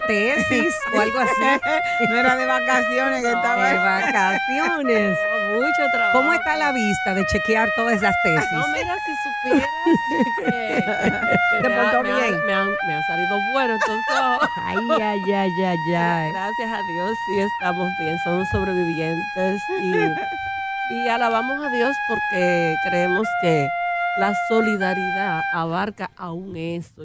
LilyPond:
\new Staff \with { instrumentName = "trumpet" } { \time 4/4 \tempo 4 = 75 dis''4 cis''8 c''8 f''4 dis''4 | f''4 g''4 dis''4 f''4 | fis''4 dis''4 f''8 fis''8 gis''4 | ais''4 fis''4 f''8 dis''8 d''4 |
g''4 a''4 ais''2~ | ais''2 g''4 gis''4~ | gis''4 g''2 gis''4 | g''4 f''2 g''4 | }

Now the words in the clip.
tesis o algo así? No era de vacaciones que no, estaba. De vacaciones. No, mucho trabajo. ¿Cómo está la vista de chequear todas esas tesis? No, mira, si supieras que, que ¿Te me, portó ha, me, bien? ha, me, han, me han salido bueno, entonces. Ay, ay, ay, ay, ay. Gracias a Dios, sí estamos bien, somos sobrevivientes y, y alabamos a Dios porque creemos que la solidaridad abarca aún esto.